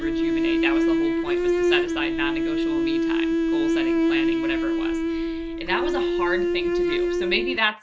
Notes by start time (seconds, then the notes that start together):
0.00 E4
1.26 F4
1.87 E4
5.67 F4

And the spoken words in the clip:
rejuvenate. That was the whole point was to set aside non-negotiable me time goal setting planning whatever it was. And that was a hard thing to do. So maybe that's